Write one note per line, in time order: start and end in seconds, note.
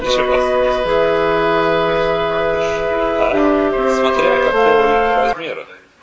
0.00 0.84 B3
0.00 0.84 F#4
0.00 3.70 B4
0.00 0.85 D#5
0.84 2.90 E3
0.84 3.29 G#4
0.84 4.54 E5
2.90 3.31 E4
3.29 3.73 D4
3.29 4.51 G4
3.71 4.13 C4
3.71 5.33 C5
4.13 4.51 B3
4.51 5.33 A3
4.51 5.33 A4
4.51 5.33 F5